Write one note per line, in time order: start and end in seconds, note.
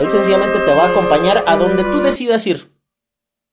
0.00 0.73 C4
0.00 0.73 G4
0.00 1.43 C5
0.00 0.71 D#5
0.73 1.44 F3
0.73 1.47 G#4
0.73 2.16 D5
1.43 2.16 G3
1.43 1.81 G4
1.43 2.15 B4
1.81 2.16 F4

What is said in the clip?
Él sencillamente te va a acompañar a donde tú decidas ir.